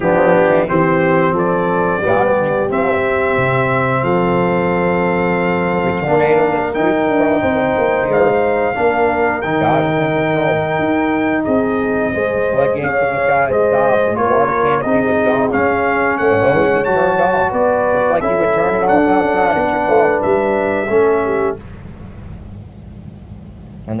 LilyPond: <<
  \new Staff \with { instrumentName = "trumpet" } { \time 4/4 \tempo 4 = 89 g'4 c''4 d''2 | e''2 f''2~ | f''2 g''2 | f''2 g''2~ |
g''4 dis''2 f''4 | dis''4 cis''4 dis''4 f''4 | fis''4 a''4 d''4 e''4 | fis''2 e''2 | }
  \new Staff \with { instrumentName = "horn" } { \time 4/4 d'4 g'4 a'4 g'4~ | g'2 a'2~ | a'4 ais'2 c''4~ | c''4 ais'2.~ |
ais'4 gis'4 c''4 cis''4 | c''4 ais'4 gis'2 | cis''2 b'4 a'4~ | a'4 b'2 a'8 g'8 | }
  \new Staff \with { instrumentName = "trombone" } { \time 4/4 b4 c'2 b4 | c'1~ | c'4 d'4 dis'2~ | dis'4 d'4 dis'2~ |
dis'2 gis'2~ | gis'4 f'4 dis'4 cis'4~ | cis'4 fis'2 e'4 | d'2. cis'4 | }
  \new Staff \with { instrumentName = "tuba" } { \time 4/4 f4 e4 f4 g4 | c'4 c4 f2~ | f4 ais4 dis'8 d'8 c'8 ais8 | gis4 ais4 dis2 |
dis'4 c'4 gis4 cis'4 | gis4 ais4 c'4 cis'4 | a8 gis8 fis4 b4 cis'4 | d'8 cis'8 b8 a8 g4 a4 | }
>>